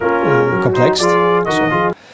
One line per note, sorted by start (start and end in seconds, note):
0.00 0.24 A#3
0.00 0.74 C#4
0.00 0.50 F4
0.00 0.72 A#4
0.24 0.48 G#3
0.50 0.98 F#3
0.50 0.98 F#4
0.73 0.99 D#4
0.73 0.97 C5
0.98 1.47 F3
0.98 1.45 F4
0.98 1.46 G#4
0.98 1.44 D5
1.44 1.70 D#3
1.44 1.70 F#4
1.44 1.70 A#4
1.44 1.93 D#5
1.70 1.93 F3
1.70 1.93 F4
1.70 1.93 G#4